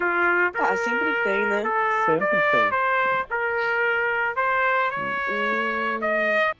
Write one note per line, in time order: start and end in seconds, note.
0.00 0.53 F4
0.54 1.63 A#4
1.63 2.18 A4
2.20 2.71 D5
2.71 3.25 C5
3.30 4.36 A#4
4.36 4.90 C5
4.90 6.00 C#5
6.01 6.53 D#5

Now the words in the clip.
Ah, sempre tem, né? Sempre tem. Hum.